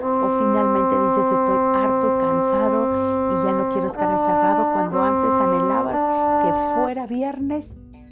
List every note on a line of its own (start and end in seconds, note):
0.00 3.93 C4
3.94 4.90 D4
4.90 5.88 C4
5.91 6.89 D4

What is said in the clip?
O finalmente dices estoy harto y cansado y ya no quiero estar encerrado cuando antes anhelabas que fuera viernes